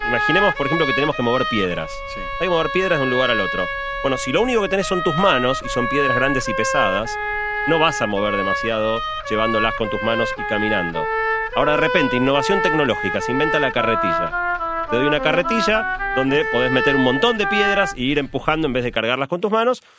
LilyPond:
\new Staff \with { instrumentName = "oboe" } { \time 4/4 \tempo 4 = 107 gis'4 cis''4 dis''4 cis''4~ | cis''1~ | cis''8 dis''4. cis''4. c''8~ | c''8 gis'2 cis''4 dis''8~ |
dis''8 cis''4 c''4 gis'4 a'8~ | a'8 b'4. a'4 gis'8 a'8~ | a'8 e'4 f'8 e'8 d'8 c'8 e'8 | fis'8 g'8 a'2 g'4 | }